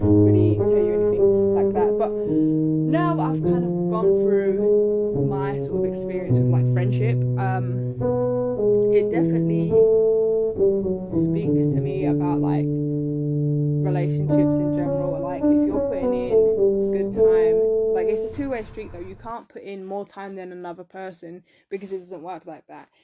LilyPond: \new Staff \with { instrumentName = "tuba" } { \time 4/4 \tempo 4 = 105 gis,4 gis4 g4 gis4 | dis2 f4 g4 | gis4 cis4 fis4 b,4~ | b,2 b4 gis4 |
e4 a4. g8 fis8 e8 | d8 cis8 d2.~ | d4 d'4 cis'4 d'8 cis'8 | b8 a8 g4 a2 | }